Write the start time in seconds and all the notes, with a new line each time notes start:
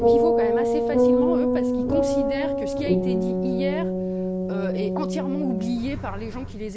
0.00 A#3
0.93 B3
1.88 C#4
2.87 F#3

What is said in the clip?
pivots quand même assez facilement, eux, parce qu'ils considèrent que ce qui a été dit hier est entièrement oublié par les gens qui les